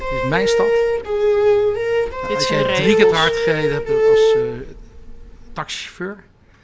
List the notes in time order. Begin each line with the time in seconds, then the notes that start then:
0.00 C5
0.30 A#4
1.05 G#4
1.75 A#4
2.11 C5
2.81 A4
3.19 A#4
3.85 A4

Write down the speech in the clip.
Dit is mijn stad. Nou, Dit als zijn jij drie keer te hard gereden hebt als eh, taxichauffeur,